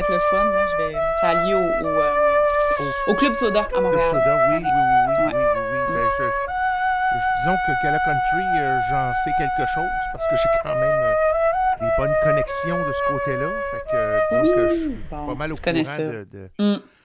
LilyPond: \new Staff \with { instrumentName = "flute" } { \time 4/4 \tempo 4 = 130 d''2 e''2 | d''2 cis''2 | b'4 e''4 fis''4 e''8 d''8 | cis''2 fis''2~ |
fis''1~ | fis''2 e''4 dis''4~ | dis''8 e''8 fis''8 e''8 dis''4 cis''4~ | cis''2 dis''2 | }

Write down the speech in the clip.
être le fun. Là. Je vais, ça a lieu au, au, euh, Au- au Club Soda à Club Montréal. Soda, cette oui, oui, oui, oui, Ouais. oui, oui, oui. Mm. Ben, je, je- je- disons que Gala Country, euh, j'en sais quelque chose parce que j'ai quand même euh, des bonnes connexions de ce côté-là. Fait que disons Oui, que je suis bon, pas mal au courant de, de, Mm.